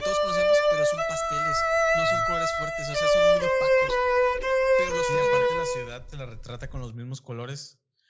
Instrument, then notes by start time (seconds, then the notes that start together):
violin
0.00 D5
0.97 E5
2.94 D5
3.40 C5
3.89 B4
4.41 C5
4.90 B4